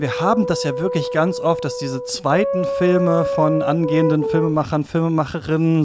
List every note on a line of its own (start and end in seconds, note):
0.00 2.27 B4
2.27 3.79 C#5
3.79 4.17 B4
4.17 4.55 A4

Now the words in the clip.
Wir haben das ja wirklich ganz oft, dass diese zweiten Filme von angehenden Filmemachern, Filmemacherinnen